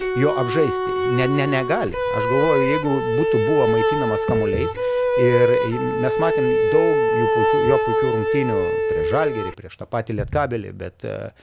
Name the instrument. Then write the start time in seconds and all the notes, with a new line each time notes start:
violin
0.00 F#4
1.93 B4
2.84 A4
4.76 B4
5.70 A4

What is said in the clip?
jo apžaisti. Ne, ne, negali. Aš galvoju, jeigu būtų buvo maitinamas kamuoliais ir mes matėm daug jų puikių, jo puikių rungtynių prieš Žalgerį, prieš tą patį Lietkabelį, bet e,